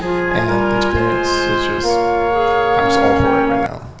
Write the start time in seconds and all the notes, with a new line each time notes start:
0.00 F3 F4 G#4 G#5
0.46 G3 A#4
0.93 G#3 C5
1.82 A#3 C#5 F5
2.31 G#4
2.77 C#4
3.23 G5
3.48 F5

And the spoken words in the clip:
and the experience is just, I'm just all for it right now,